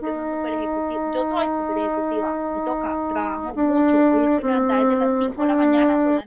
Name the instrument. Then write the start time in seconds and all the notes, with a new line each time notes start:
bassoon
0.00 D#4
3.55 D4
4.41 C4
5.36 D4